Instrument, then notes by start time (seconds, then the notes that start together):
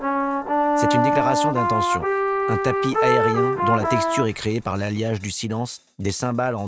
trombone
0.00 C#4
0.48 D4
1.55 F4
2.02 G4
2.94 A4
3.34 G4
3.57 F4
3.82 E4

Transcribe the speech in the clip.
C'est une déclaration d'intention, un tapis aérien dont la texture est créée par l'alliage du silence, des cymbales en